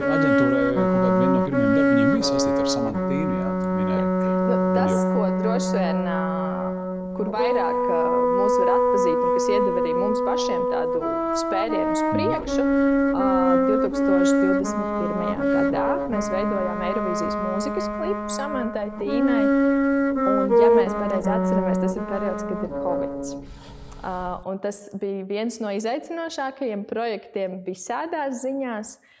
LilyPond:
\new Staff \with { instrumentName = "bassoon" } { \time 4/4 \tempo 4 = 82 cis'4 fis4 cis'4 cis4 | fis1~ | fis2 b2~ | b2. e'4 |
dis'4 cis'4 c'4 cis'4 | gis4 cis'8 cis8 gis2~ | gis2 cis'4. c'8 | ais8 gis8 fis4 gis4 cis4 | }